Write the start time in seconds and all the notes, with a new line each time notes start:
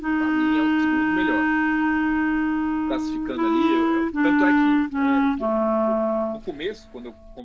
0.00 D#4
3.34 E4
4.12 D4
4.89 C#4
5.37 A3